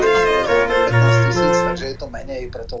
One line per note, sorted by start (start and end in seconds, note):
0.00 0.43 A3
0.00 1.77 F4
0.00 0.44 C5
0.00 0.25 F5
0.25 0.46 D#5
0.46 0.89 A#3
0.46 0.69 A#4
0.46 0.67 C#5
0.68 0.90 A4
0.68 0.90 C5
0.89 1.32 A#2
0.89 1.35 A#4
0.89 1.33 C#5
1.32 1.75 F3
1.32 1.78 A4
1.32 1.78 C5